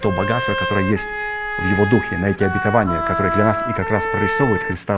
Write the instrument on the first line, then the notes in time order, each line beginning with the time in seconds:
oboe
0.00 C5
0.94 G#4
2.39 F#4
2.85 E4
3.80 A4